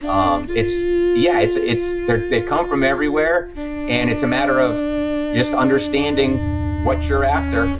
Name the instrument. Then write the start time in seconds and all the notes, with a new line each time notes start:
viola
0.01 D4
0.48 F4
3.54 D4
7.31 C#4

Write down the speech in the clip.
Um, it's, yeah, it's, it's, they they come from everywhere and it's a matter of just understanding what you're after.